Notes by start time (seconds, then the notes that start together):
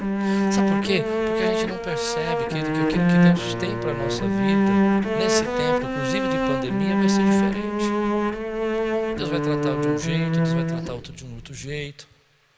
0.00 G3
0.84 A3
1.69 A#3
2.50 D#3
2.95 F3
3.35 A#2
4.19 G3
5.03 A3
5.44 B3
5.81 C4
6.69 G3
7.53 G#3
8.33 A3
9.17 D3
10.02 E3